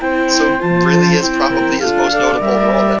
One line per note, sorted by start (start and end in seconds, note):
0.00 0.61 C4
0.00 0.59 E4
0.00 1.49 C5
0.00 0.60 G5
0.59 1.20 F3
0.59 1.19 F4
0.59 1.20 A5
1.20 1.80 C4
1.20 1.80 E4
1.20 1.79 G5
1.49 1.79 A#4
1.79 2.40 D4
1.79 2.11 F4
1.79 2.10 A4
1.79 2.39 F5
2.11 2.38 A4
2.11 2.99 D5
2.38 2.99 G3
2.38 2.98 A#4
2.38 2.99 E5